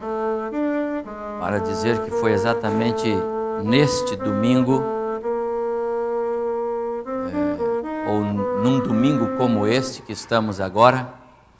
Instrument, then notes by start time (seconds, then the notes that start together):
bassoon
0.00 A3
0.51 D4
1.04 G#3
1.55 A3
2.10 A#3
2.61 A3
3.64 B3
4.18 C4
4.68 A3
5.22 A#3
7.04 C4
7.31 D4
7.57 A#3
7.82 D#4
8.34 B3
8.88 C4